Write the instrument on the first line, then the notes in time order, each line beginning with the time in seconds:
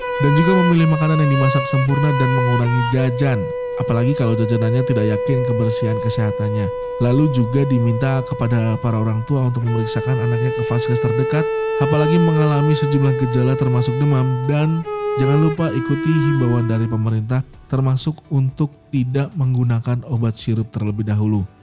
violin
0.00 B4
0.77 C#5
1.88 B4
2.64 A#4
2.96 B4
9.66 A4
14.83 G#4
15.57 E4